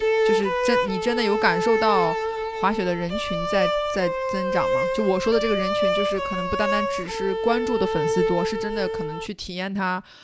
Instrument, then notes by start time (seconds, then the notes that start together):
violin
0.00 A4
0.44 B4
0.87 A4
3.09 D5
3.99 C5
5.31 D5
6.16 C#5
7.07 A4